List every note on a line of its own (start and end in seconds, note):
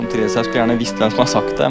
0.00 0.81 F#3
0.00 0.40 F#4
0.00 0.82 A#4
0.00 0.82 C#5
0.40 0.80 E4
0.81 1.24 G3
0.81 1.62 D4
0.81 1.24 B4
0.81 1.63 B4
1.25 1.63 E3
1.25 1.63 G4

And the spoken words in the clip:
om tilgivelse. Jeg skulle gjerne visst hvem som har sagt det.